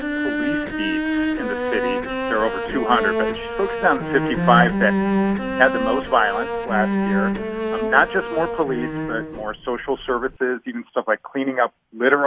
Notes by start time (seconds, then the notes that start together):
0.00 D4
0.70 D#4
1.36 B3
2.05 C4
2.35 A#3
2.71 A3
3.34 A#3
4.00 D#3
4.35 F3
4.70 G3
5.37 C4
6.05 A#3
6.68 G3
7.37 A3
8.02 A#3
8.67 D#3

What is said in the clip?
police beats in the city. There are over 200, but she's focusing on the 55 that had the most violence last year. Um, not just more police, but more social services, even stuff like cleaning up litter